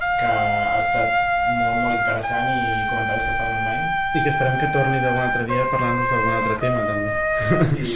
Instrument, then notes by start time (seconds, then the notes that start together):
trumpet
0.00 F5
2.22 G5
5.48 C5
6.60 D#5